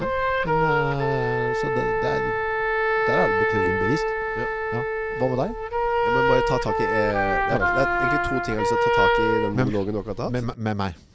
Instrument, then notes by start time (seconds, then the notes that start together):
oboe
0.00 C5
0.46 A#4
0.98 A4
5.71 A#4
6.65 A4
7.13 G4
7.59 F4
8.58 A#4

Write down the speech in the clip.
her. Men uh, Så det, det er, der er det teorien bevist. Ja. Hva med deg? Jeg må bare ta tak i eh, det, er, det er egentlig to ting jeg har lyst til å ta tak i i den monologen du akkurat har hatt. Med, med meg.